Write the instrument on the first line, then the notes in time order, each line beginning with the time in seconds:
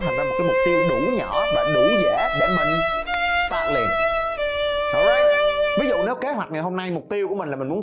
violin
0.01 C5
1.32 D5
2.17 E5
3.06 F5
3.51 E5
4.37 D5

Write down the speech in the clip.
thành ra một cái mục tiêu đủ nhỏ và đủ dễ để mình start liền. Alright? Ví dụ nếu kế hoạch ngày hôm nay mục tiêu của mình là mình muốn